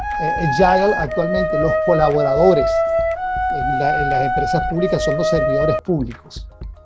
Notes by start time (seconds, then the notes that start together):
0.00 G#5
1.07 D#5
2.12 E5
3.15 F#5
4.74 D#5